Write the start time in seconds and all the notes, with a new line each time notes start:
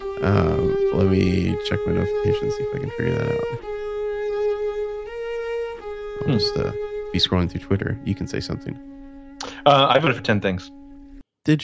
0.00 G4
1.46 G#4
2.87 A#4
3.62 G#4
5.06 A#4
5.80 G#4
7.24 C#4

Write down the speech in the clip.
Um, let me check my notifications, see if I can figure that out. I'll Hmm. just uh, be scrolling through Twitter. You can say something. Uh, I voted for ten things. Did